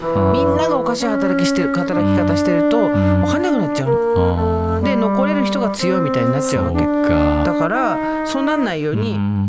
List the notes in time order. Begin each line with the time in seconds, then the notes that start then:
0.00 E3
0.99 C#4
1.90 D4
3.84 A#3
4.36 A3
4.81 G3
5.78 C4
6.73 D4
7.72 D#4